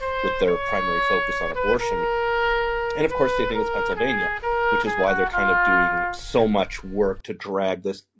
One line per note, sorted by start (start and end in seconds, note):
0.00 0.44 C5
0.46 1.54 C#5
1.54 1.76 B4
1.78 3.09 A#4
3.09 3.54 B4
3.54 3.95 A#4
3.95 4.40 G#4
4.42 4.85 A#4
4.85 5.06 G#4
5.06 5.28 F#4
5.32 6.20 F4